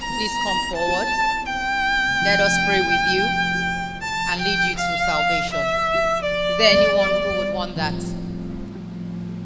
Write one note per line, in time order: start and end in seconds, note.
0.00 0.73 A#5
0.75 1.45 A5
1.45 4.00 G5
4.00 4.37 A5
4.38 4.75 G5
4.77 5.50 F5
5.51 6.22 E5
6.22 7.68 D5